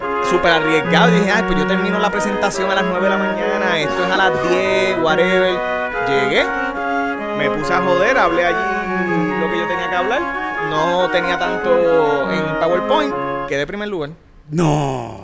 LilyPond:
<<
  \new Staff \with { instrumentName = "clarinet" } { \time 4/4 \tempo 4 = 142 cis''1~ | cis''4 dis''4 cis''4 dis''8 cis''8 | b'4 cis''4 dis''2 | cis''4 dis''4 f''4 fis''4 |
f''4 dis''4 cis''2 | fis''4 gis''4 ais''2 | gis''2 fis''2 | f''4 dis''2 cis''4 | }
  \new Staff \with { instrumentName = "trumpet" } { \time 4/4 gis'4 ais'4 b'4 ais'4~ | ais'4. gis'8 g'8 gis'8 ais'4 | gis'4 fis'2 b'4 | ais'4 b'2 ais'4 |
gis'1 | cis''1~ | cis''4. c''8 ais'4 gis'4~ | gis'8 ais'4. gis'2 | }
  \new Staff \with { instrumentName = "trombone" } { \time 4/4 f'4. fis'8 gis'4 fis'4~ | fis'8 e'8 dis'4 e'4 dis'4~ | dis'4 cis'4 b8 cis'8 dis'8 e'8 | fis'2 gis'4 cis'4~ |
cis'4. c'8 f'2 | fis'4. gis'4. fis'4 | f'8 fis'8 gis'8 f'8 fis'8 f'8 dis'8 c'8 | cis'2 c'4 f'4 | }
  \new Staff \with { instrumentName = "cello" } { \time 4/4 cis'8 c'8 ais4 f4 fis4~ | fis4 b4 ais8 gis8 g4 | gis4 ais4 b4 b,4 | fis4 b4 ais8 gis8 ais8 c'8 |
cis'4 gis4 cis4 cis'8 b8 | a8 gis8 fis8 f8 fis8 gis8 ais8 c'8 | cis'8 dis'8 f'8 cis'8 dis'8 cis'8 c'8 gis8 | cis'8 ais8 fis8 dis8 gis4 cis4 | }
>>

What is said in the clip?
Súper arriesgado. Y dije, ay, pues yo termino la presentación a las 9 de la mañana. Esto es a las 10, whatever. Llegué. Me puse a joder. Hablé allí lo que yo tenía que hablar. No tenía tanto en PowerPoint. Quedé primer lugar. No.